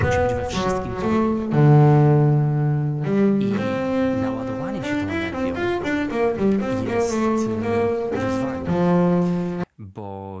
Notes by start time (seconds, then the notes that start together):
0.01 B3
0.53 F#3
1.02 A3
1.52 D3
3.04 G3
3.57 C4
4.83 D4
5.08 E4
5.32 C4
5.55 F4
5.83 D4
6.11 A#3
6.36 G3
6.60 C4
6.87 A#3
7.10 A3
7.62 A#3
8.15 C4
8.67 F3